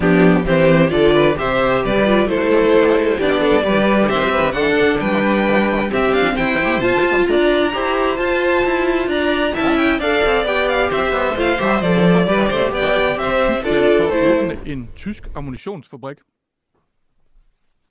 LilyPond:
<<
  \new Staff \with { instrumentName = "violin" } { \time 4/4 \tempo 4 = 132 g'4 c''4 d''4 e''4 | d''4 c''2 d''4~ | d''4 e''4 fis''4 g''4~ | g''4 e''8 f''8 g''4 a''4 |
ais''2 a''2 | ais''4 a''8 g''8 f''4 g''8 f''8 | e''4 f''8 e''8 d''2 | g''4 e''4 d''4 c''4 | }
  \new Staff \with { instrumentName = "violin" } { \time 4/4 d'4 g'4 a'8 b'8 c''4 | b'4 a'2 g'8 a'8 | b'4 c''8 b'8 a'4 b'4~ | b'4 g'4 c''2 |
d''4 c''2. | d''4 e''4 d''2 | c''2. b'8 c''8 | d''4 c''4 a'2 | }
  \new Staff \with { instrumentName = "viola" } { \time 4/4 b4 c'4 f'4 g'4~ | g'8 f'8 e'2 d'4 | g'2 d'2~ | d'4 c'4. g'8 f'4~ |
f'4 g'4 f'2~ | f'4 e'4 a'4 g'4~ | g'4 f'8 g'8 a'4 g'4~ | g'2 f'4 e'4 | }
  \new Staff \with { instrumentName = "cello" } { \time 4/4 f4 e4 d4 c4 | g4 a2 b4 | g4 c'4 d'4 g4~ | g4 c'8 d'8 e'4 f'4 |
d'4 e'4 f'4 e'4 | d'4 cis'4 d'8 c'8 b4 | c'8 b8 a8 g8 f4 g8 a8 | b4 c'4 d'4 a4 | }
>>